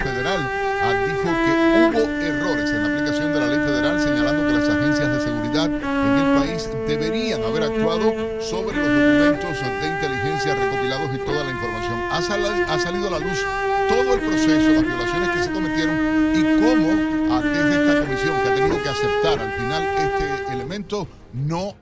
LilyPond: \new Staff \with { instrumentName = "cello" } { \time 4/4 \tempo 4 = 93 g'2 e'4 d'4~ | d'1~ | d'4 cis'4 a2~ | a4. d'4 g'4.~ |
g'4. f'2~ f'8~ | f'8 g'4. dis'4 f'4 | dis'2. d'4 | g'4 gis'4 g'2 | }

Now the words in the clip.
federal, ah, dijo que hubo errores en la aplicación de la ley federal, señalando que las agencias de seguridad en el país deberían haber actuado sobre los documentos de inteligencia recopilados y toda la información. Ha, ha salido a la luz todo el proceso, las violaciones que se cometieron y cómo ah, desde esta comisión que ha tenido que aceptar al final este elemento no